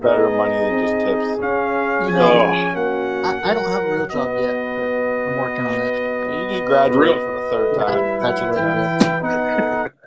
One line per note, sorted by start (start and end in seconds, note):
0.00 0.70 B3
0.00 1.38 D#4
0.00 2.73 G#4
0.00 1.38 D#5
0.70 1.38 C4
1.38 3.42 C#4
1.38 2.06 C#4
1.38 2.07 F5
2.06 2.74 F3
2.06 2.75 G#5
2.73 3.42 A#3
2.73 3.40 F#4
2.73 4.09 F#5
3.40 4.12 F#3
3.40 7.86 F#4
3.40 4.08 A#4
4.09 7.52 B3
4.09 9.57 B4
4.09 7.84 D#5
7.52 7.86 A3
7.86 8.19 G3
7.86 9.21 E4
7.86 8.20 E5
8.19 8.53 F#3
8.19 8.54 F#5
8.55 9.21 E3
8.55 9.23 G5
9.21 9.87 B3
9.21 9.87 D#4
9.21 9.87 F#5
9.57 9.87 A4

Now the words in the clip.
Better money than just tips. You know, Ugh. I, I don't have a real job yet, but I'm working on it. You just graduated Real- for the third Yeah, time. It graduated, sense.